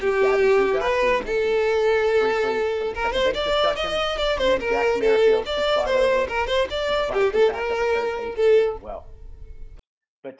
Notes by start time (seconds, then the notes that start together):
0.00 G4
0.80 B4
1.26 A4
2.94 A#4
3.12 C5
3.34 D5
3.75 D#5
4.17 D5
4.38 C5
4.60 A#4
5.01 A4
5.45 D5
5.85 C5
6.28 A#4
6.46 C5
6.70 D5
7.13 G4
7.33 A4
7.53 A#4
8.35 A4